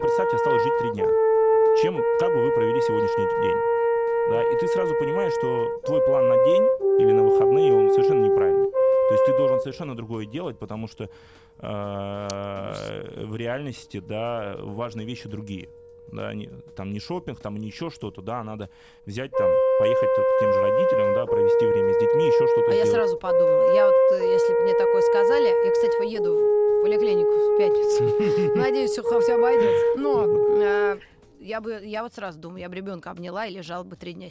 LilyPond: \new Staff \with { instrumentName = "horn" } { \time 4/4 \tempo 4 = 62 ais'4 a'4 ais'2~ | ais'2 c''4 g'4~ | g'4 c''4 ais'2~ | ais'1~ |
ais'1 | c''2 ais'2 | c''4 ais'2 gis'4~ | gis'2 ais'4 gis'4 | }